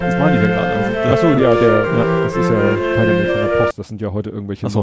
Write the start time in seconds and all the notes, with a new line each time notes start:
0.00 F3 A4 C5 F5
0.73 G3
0.92 A3 E5
1.36 A#3 F4 A#4 D5
1.83 E3 G4 C5
2.31 F3 F4 A4
2.56 G3 A#4
2.77 A3 C5
3.01 F3
3.26 A#3 D5
3.48 A#4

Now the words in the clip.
Das meine ich ja gerade. Also Ach so, ja, der, ja. das ist ja keiner mehr von der Post, das sind ja heute irgendwelche so.